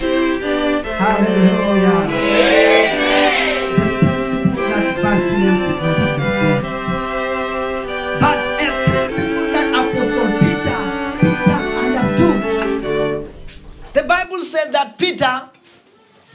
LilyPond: <<
  \new Staff \with { instrumentName = "violin" } { \time 4/4 \tempo 4 = 145 c''4 d''4 e''4 d''4~ | d''4 e''4 c''4 d''4 | e''2. g''4 | a''2 g''4 f''4 |
e''2. g''4~ | g''4 e''4 g''2 | fis''2. g''4 | fis''4 e''2 d''4 | }
  \new Staff \with { instrumentName = "violin" } { \time 4/4 g'2 c''2~ | c''4 b'4 a'4 g'4~ | g'2. c''4~ | c''4 d''2 b'4 |
c''2. d''4~ | d''4 c''4 a'2~ | a'2. b'4 | fis'4 b'4 a'8 g'8 fis'4 | }
  \new Staff \with { instrumentName = "viola" } { \time 4/4 e'4 d'4 a'2 | g'4 e'2 d'4 | c'2. g'8 e'8 | f'2 g'2~ |
g'1~ | g'2 e'2 | d'1~ | d'2 cis'4 a4 | }
  \new Staff \with { instrumentName = "cello" } { \time 4/4 c'4 b4 a8 g8 fis4 | g4 gis4 a4 b4 | c'2. e'8 c'8 | f'8 e'8 d'8 c'8 b4 g4 |
c'2. b4~ | b4 c'4 cis'2 | d'2 cis'4 b4 | a4 g4 a4 d4 | }
>>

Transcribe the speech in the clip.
Hallelujah. The principle that Bartimaeus did not understand. But a principle that Apostle Peter Peter understood. The Bible said that Peter